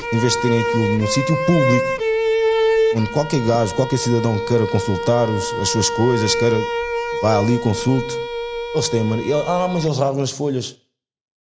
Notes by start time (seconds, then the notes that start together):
0.00 A#4
1.00 C5
1.98 A4
2.97 A#4